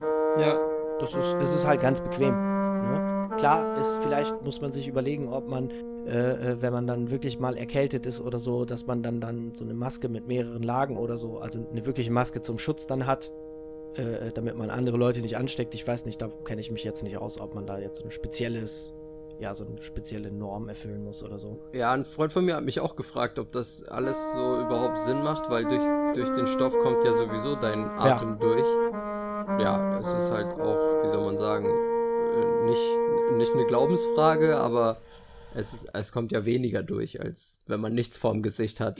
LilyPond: \new Staff \with { instrumentName = "bassoon" } { \time 4/4 \tempo 4 = 55 dis4 f4 g4 a4 | ais1~ | ais2 dis2~ | dis1~ |
dis1~ | dis2 dis'4. d'8 | c'8 ais8 gis4 ais8 gis8 g8 f8 | dis4 ais2. | }